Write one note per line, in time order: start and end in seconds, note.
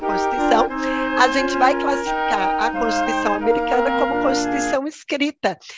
0.00 0.34 D#4
0.00 0.35 G4
0.00 0.68 A#4
0.00 0.67 G5
0.35 0.68 D4
0.35 0.68 F4
0.67 1.36 C4
0.67 1.36 D#4
0.67 1.70 C5
0.67 2.03 G#5
1.36 2.04 C#4
1.36 2.04 F4
1.70 2.72 A#4
2.04 2.72 D#4
2.04 3.73 D#4
2.04 2.72 G5
2.72 3.41 G#3
2.72 3.39 C5
2.72 3.05 F5
3.05 3.22 G5
3.22 3.39 G#5
3.39 4.07 A#3
3.39 4.41 A#4
3.39 4.76 F5
3.73 4.07 C4
4.07 4.75 A#2
4.07 4.75 D4
4.43 4.76 G#4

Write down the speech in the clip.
Constituição, a gente vai classificar a Constituição americana como Constituição escrita